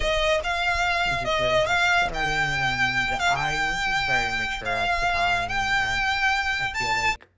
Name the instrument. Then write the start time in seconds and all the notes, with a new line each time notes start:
violin
0.00 D#5
0.43 F5
1.25 D#5
1.66 F5
2.14 G5
3.19 F5
3.35 G5
4.65 F5
5.48 G5
6.74 A5